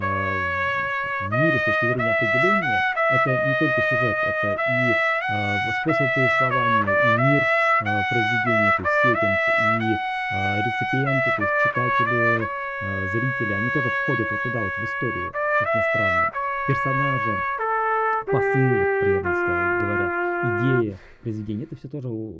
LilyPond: \new Staff \with { instrumentName = "trumpet" } { \time 4/4 \tempo 4 = 92 cis''2 dis''4 e''4 | fis''8 e''8 dis''2 e''4 | fis''4 e''4 cis''8 d''8 e''4 | fis''4 e''8 d''8 e''4 fis''4~ |
fis''4 e''8 d''8 cis''8 d''8 cis''4~ | cis''2.~ cis''8 d''8 | e''4 cis''2 a'4 | g'4. f'2~ f'8 | }